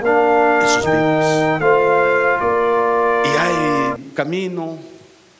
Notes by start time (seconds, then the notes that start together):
0.00 A#3 D4 A#4 F5
0.81 D#3 D#4 G5
1.59 A3 F4 C5 F5
2.39 A#3 A#4 D5